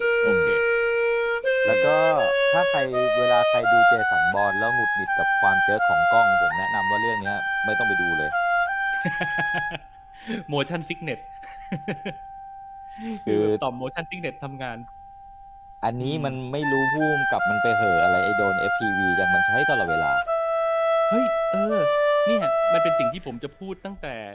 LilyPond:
\new Staff \with { instrumentName = "clarinet" } { \time 4/4 \tempo 4 = 83 ais'2 c''4 cis''4 | dis''4 f''8 fis''8 gis''4 g''4 | f''4 ais''4 g''4. f''8 | g''8 gis''4 g''2~ g''8~ |
g''1~ | g''2. a''8 g''8 | f''2 g''4. f''8 | e''2 d''4 e''4 | }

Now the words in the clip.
โอเคแล้วก็ถ้าใครเวลาใครดูเจสันบอลแล้วหงุดหงิดกับความเจอของกล้อง ผมแนะนำว่าเรื่องเนี้ยไม่ต้องไปดูเลย motion sickness คือคือต่อม motion sickness ทำงาน อันนี้อืมมันไม่รู้พุ่มกับมันไปเหอะอะไรไอโดน FPV จังมันใช้ตลอดเวลา เฮ้ย เออเนี่ย มันเป็นสิ่งที่ผมจะพูดตั้งแต่